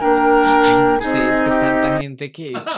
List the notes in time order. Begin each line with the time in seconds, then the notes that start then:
0.00 A#3 D4 A#4 G5
0.99 C4 D#4 G#4 D#5
1.49 G4